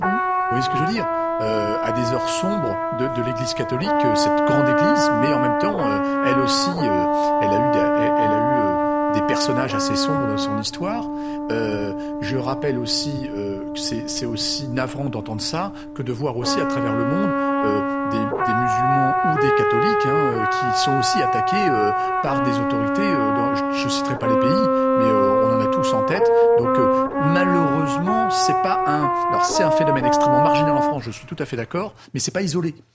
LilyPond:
\new Staff \with { instrumentName = "trombone" } { \time 4/4 \tempo 4 = 62 fis'4 e'2. | d'2 cis'4 d'4~ | d'2 cis'4 d'4~ | d'1~ |
d'4 cis'2 fis'4 | gis'4 fis'2 cis'4~ | cis'4 c'2 ais8 c'8 | cis'4 fis'4 f'8 dis'8 d'4 | }